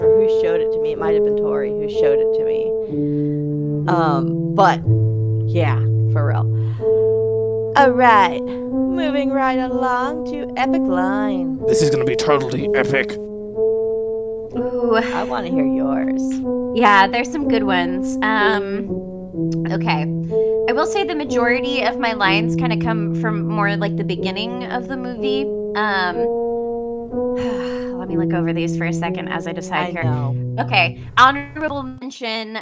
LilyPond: \new Staff \with { instrumentName = "tuba" } { \time 4/4 \tempo 4 = 62 a4 gis4 a4 d4 | e4 a,2 a4 | b4 c'4 b4 c'4 | a4 gis4 a4 b4 |
c'4 b4 c'4 g8 fis8 | e4 a4 b4 e4~ | e4 fis4 gis4 ais4 | b4 e4 fis4 b,4 | }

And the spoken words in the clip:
or who showed it to me. It might have been Tori who showed it to me. Mm. Um, but yeah, for real. All right. Moving right along to Epic Line. This is gonna be totally epic. Ooh, I want to hear yours. yeah, there's some good ones. Um, okay. I will say the majority of my lines kind of come from more like the beginning of the movie. Um, Let me look over these for a second as I decide I here. know. Okay, honorable mention